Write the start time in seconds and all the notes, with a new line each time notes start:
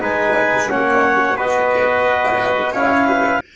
0.00 G#3 D#4 B4 G#5
0.67 A#3 C#4 C#5 F#5
1.35 B3 F#4 B4 D#5
2.71 C#4 E4 C#5 F5
3.07 B4